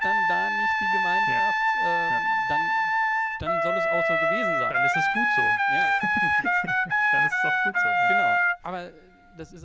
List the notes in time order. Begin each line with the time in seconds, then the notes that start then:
0.00 A5
3.45 E5
4.73 F5
4.93 G5
5.14 G#5
5.57 G5
6.00 G#5
6.44 F5
6.66 F#5
6.89 G#5
7.30 F#5
7.74 F5